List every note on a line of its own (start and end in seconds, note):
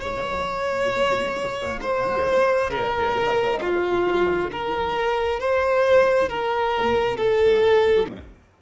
0.00 1.79 C#5
1.81 2.70 C5
2.70 3.59 A#4
3.60 4.50 F4
4.51 5.39 A#4
5.39 6.28 C5
6.28 7.16 A#4
7.16 8.06 A4